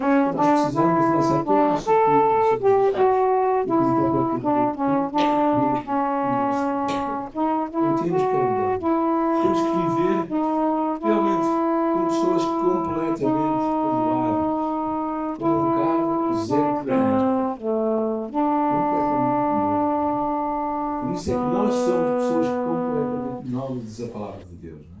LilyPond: \new Staff \with { instrumentName = "saxophone" } { \time 4/4 \tempo 4 = 82 cis'8 d'8 e'4 d'8 a'4 g'8 | fis'4 e'4 d'8 cis'8 d'4 | cis'2 dis'8 e'8 fis'4 | e'2 dis'4 e'4~ |
e'2 dis'2~ | dis'4 e'4. d'8 c'4 | a4 d'2.~ | d'4 b2. | }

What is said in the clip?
E nós precisamos lançar toda a nossa culpa sobre Jesus e acreditar que Ele carregou todo o peso do nosso pecado. Não temos que carregá-lo. Temos que viver realmente como pessoas completamente perdoadas como um carro zero quilómetros. Completamente novo. Por isso é que nós somos pessoas completamente novas, diz a palavra de Deus.